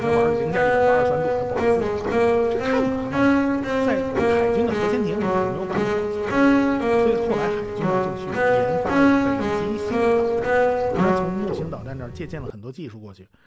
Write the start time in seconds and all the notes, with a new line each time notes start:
0.00 A#3
0.52 B3
1.58 A#3
1.79 G#3
2.10 A#3
2.59 C4
3.11 C#4
3.63 C4
4.18 A#3
4.70 G#3
5.22 F#3
5.76 G#3
6.30 C#4
6.80 A#3
7.29 G#3
7.82 F#3
8.35 B3
8.89 C#4
9.39 G#3
9.91 A#3
10.43 B3
10.97 F#3